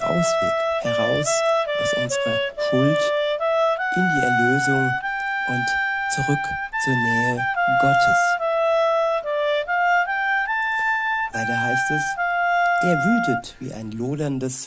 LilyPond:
\new Staff \with { instrumentName = "clarinet" } { \time 4/4 \tempo 4 = 143 e''2 d''4 e''4 | d''4 cis''4 d''2 | e''4 fis''2. | g''1 |
a''4. g''8 f''2 | e''2 d''4 f''4 | g''4 a''2 g''4~ | g''4 f''2. | }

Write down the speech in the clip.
Ausweg heraus aus unserer Schuld in die Erlösung und zurück zur Nähe Gottes. Weiter heißt es, er wütet wie ein loderndes